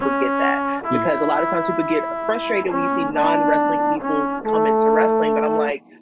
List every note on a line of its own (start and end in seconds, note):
0.00 0.83 C#4
0.83 2.67 E4
2.71 3.13 C#4
3.13 3.99 D4
4.00 4.43 C#4
4.43 5.73 A3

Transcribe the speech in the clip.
forget that mm-hmm. because a lot of times people get frustrated when you see non-wrestling people come into wrestling but i'm like